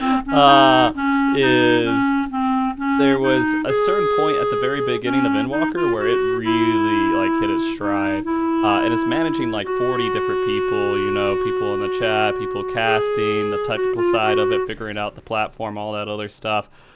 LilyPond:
\new Staff \with { instrumentName = "clarinet" } { \time 4/4 \tempo 4 = 131 c'8 cis'8 dis'4 cis'4 dis'4 | cis'4 c'4 cis'4 dis'4 | gis'2. cis'4 | dis'8 f'8 fis'4 e'2~ |
e'4 dis'4 e'2~ | e'4 fis'2.~ | fis'1 | gis'2 fis'8 f'8 fis'4 | }